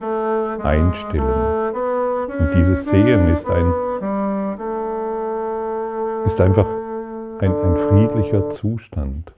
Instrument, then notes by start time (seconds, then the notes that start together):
bassoon
0.00 A3
0.57 G#3
1.16 A3
1.72 B3
2.27 C#4
2.84 D4
3.43 B3
3.99 G3
4.57 A3
7.42 D3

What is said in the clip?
einstellen. Und dieses Sehen ist ein ist einfach ein, ein friedlicher Zustand.